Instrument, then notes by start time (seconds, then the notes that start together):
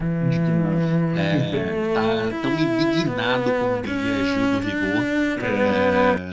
cello
0.00 E3
1.53 A3
2.30 E4
3.06 B3
3.86 C#4
4.62 D4
5.41 B3